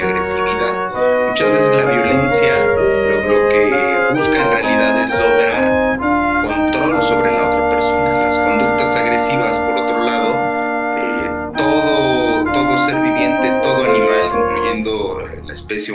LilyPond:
<<
  \new Staff \with { instrumentName = "trumpet" } { \time 4/4 \tempo 4 = 130 cis''2 dis''2 | f''2 dis''2 | f''4 g''4 gis''4 g''4 | gis''4 f''4 g''4 f''4~ |
f''1~ | f''1~ | f''4 g''2 f''4 | g''2 f''8 dis''8 cis''4 | }
  \new Staff \with { instrumentName = "horn" } { \time 4/4 ais'2 b'4 c''4 | cis''2. c''4 | cis''8 c''8 ais'4 c''4 cis''4 | c''4 ais'2.~ |
ais'1~ | ais'1~ | ais'1~ | ais'4 c''2 ais'4 | }
  \new Staff \with { instrumentName = "trombone" } { \time 4/4 fis'2. gis'4~ | gis'4 ais'2 gis'4~ | gis'4 g'8 f'8 dis'4 ais'4 | dis'4 f'4 dis'4 d'4~ |
d'1~ | d'1~ | d'4 dis'2 f'4 | dis'2 f'2 | }
  \new Staff \with { instrumentName = "tuba" } { \time 4/4 fis2 b4 gis4 | cis'8 c'8 ais8 gis8 g4 gis4 | cis'4 dis'8 cis'8 c'4 ais4 | c'4 d'4 dis'4 ais4~ |
ais1~ | ais1~ | ais4 dis'2 d'4 | dis'8 d'8 c'8 ais8 a4 ais4 | }
>>